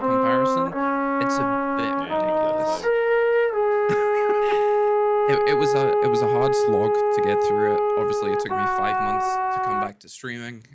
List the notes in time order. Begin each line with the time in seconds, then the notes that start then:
0.00 C4
0.71 C#4
2.08 D#4
2.82 A#4
3.53 G#4
8.49 F#4